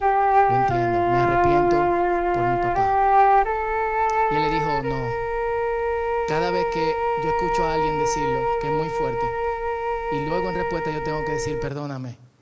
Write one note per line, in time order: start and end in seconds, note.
0.01 0.70 G4
0.70 2.75 F4
2.75 3.44 G4
3.44 4.82 A4
4.82 11.69 A#4